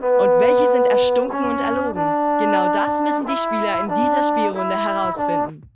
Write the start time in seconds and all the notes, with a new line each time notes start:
0.00 B3
1.32 C#4
1.95 D4
3.27 E4
3.89 D4
4.54 E4
5.16 D4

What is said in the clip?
Und welche sind erstunken und erlogen? Genau das müssen die Spieler in dieser Spielrunde herausfinden.